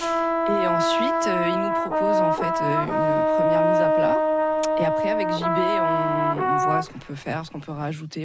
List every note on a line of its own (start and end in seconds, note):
0.00 1.90 E4
1.90 2.38 D#4
2.40 2.88 E4
2.89 5.41 D#4
5.41 6.37 E4
6.37 6.85 F#4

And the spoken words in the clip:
Et ensuite, euh, il nous propose, en fait, une première mise à plat. Et après, avec JB, on, on voit ce qu'on peut faire, ce qu'on peut rajouter.